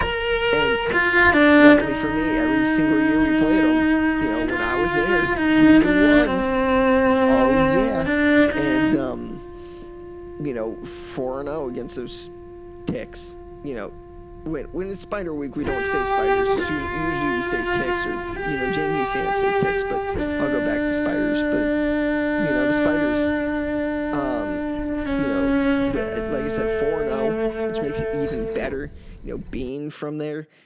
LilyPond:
\new Staff \with { instrumentName = "cello" } { \time 4/4 \tempo 4 = 67 ais'4 f'8 d'8 dis'2~ | dis'4 f'4 dis'8 d'8 c'4~ | c'4 d'8 dis'8 f'2~ | f'1~ |
f'4. g'4 f'4.~ | f'8 g'2 d'4.~ | d'1 | cis'4 a2. | }